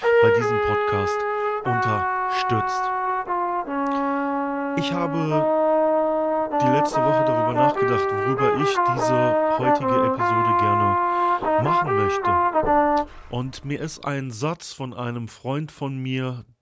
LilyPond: \new Staff \with { instrumentName = "trombone" } { \time 4/4 \tempo 4 = 147 ais'4 gis'2. | fis'1 | f'4 cis'2.~ | cis'4 dis'2. |
d'4 dis'4. d'8 g'4~ | g'8 gis'8 g'8 f'8 dis'4. d'8 | c'4 f'2. | dis'8 f'8 g'4 f'8. dis'16 d'4 | }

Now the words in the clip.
bei diesem Podcast unter stürzt. Ich habe die letzte Woche darüber nachgedacht, worüber ich diese heutige Episode gerne machen möchte. Und mir ist ein Satz von einem Freund von mir,